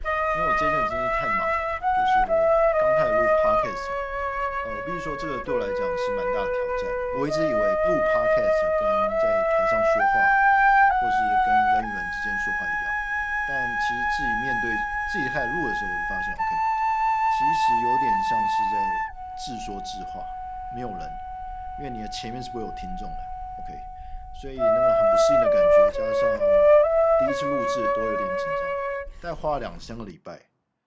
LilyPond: \new Staff \with { instrumentName = "flute" } { \time 4/4 \tempo 4 = 66 dis''4 e''4 fis''8 e''8 dis''4 | cis''2 b'2 | dis''2 e''4 g''4 | fis''4 gis''2.~ |
gis''2 a''2~ | a''4 fis''2.~ | fis''2. e''4 | d''8 cis''8 d''8 e''8 cis''2 | }